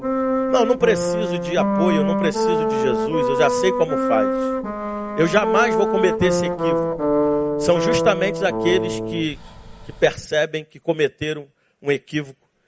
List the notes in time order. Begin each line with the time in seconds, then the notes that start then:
0.00 C4
0.79 F3
1.56 G3
2.33 A3
3.09 B3
3.87 C4
4.63 G#3
5.40 A3
6.19 F3
6.56 E3
6.97 D3
7.71 E3
8.47 A2